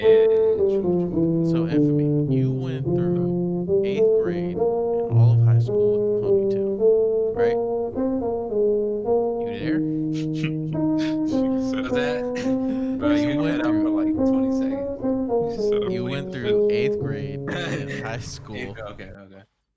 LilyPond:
\new Staff \with { instrumentName = "tuba" } { \time 4/4 \tempo 4 = 106 a4 g8 f8 e4 d4 | c4 f4. g8 a8 f8 | ais4 ais,4 gis4 g4 | a4 ais4 c'8 ais8 gis4 |
ais4 dis2 dis'4 | c'4 b4 c'4 d'4 | dis'4 c'4 cis'8 c'8 ais8 gis8 | fis4 gis4 cis2 | }